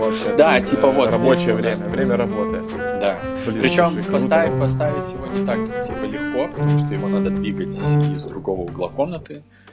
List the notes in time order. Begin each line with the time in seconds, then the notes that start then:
0.00 A3
0.24 A#3
0.43 G3
0.65 C4
1.09 F3
1.92 G3
2.30 A3
2.77 B3
3.16 C4
3.61 F3
4.02 G3
4.45 C3
4.85 F#3
5.29 G3
5.51 A3
5.68 B3
5.92 C4
6.12 D4
6.57 D3
6.96 G3
7.81 D3